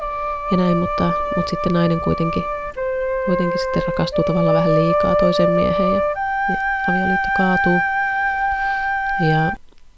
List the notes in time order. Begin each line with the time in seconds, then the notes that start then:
0.00 D5
2.75 C5
4.11 D5
6.14 G5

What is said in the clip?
ja näin, mutta, mutta sitten nainen kuitenkin kuitenkin sitten rakastuu tavallaan vähän liikaa toisen mieheen ja, ja avioliitto kaatuu. Ja